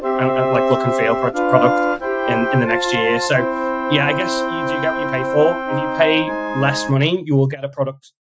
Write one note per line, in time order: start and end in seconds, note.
0.00 1.32 C4
0.00 1.31 G4
0.00 1.32 C5
0.00 1.32 E5
1.31 1.98 D4
1.31 1.97 F4
1.31 1.98 B4
1.31 1.98 F5
1.99 2.61 E4
1.99 2.63 G4
1.99 6.91 C5
1.99 2.65 G5
2.61 3.27 F4
2.61 3.29 F4
2.61 3.31 A5
3.30 6.26 C4
3.30 5.61 E4
3.30 6.26 G5
5.62 6.91 D#4
6.26 6.91 G#3
6.26 6.91 G#5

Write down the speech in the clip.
and, and like look and feel product in in the next year? So, yeah, I guess you do get what you pay for. If you pay less money, you will get a product